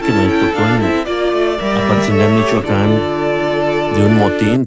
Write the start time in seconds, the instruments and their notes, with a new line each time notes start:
0.00 cello C#4, viola E4, violin A4 A5
0.28 violin G5
0.53 viola D4, cello D4, violin F5
0.79 cello C4, viola E4, violin E5
1.04 cello A#3, viola F4, violin D5
1.32 cello A3
1.58 cello G3, viola A#4, violin E5
2.09 cello A3, viola A4, violin C#5
2.35 viola G4
2.62 cello D3, viola F4, violin A4 D5
4.07 cello D4